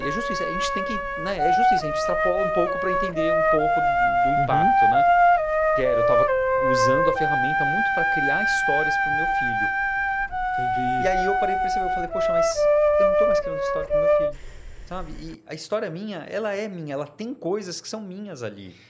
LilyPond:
\new Staff \with { instrumentName = "flute" } { \time 4/4 \tempo 4 = 134 cis''2. fis''4 | dis''2 cis''4 dis''4 | f''2 g''4 f''4 | dis''4 d''4 c''2 |
g''1~ | g''2. fis''4~ | fis''2. e''4 | d''2 cis''4 d''4 | }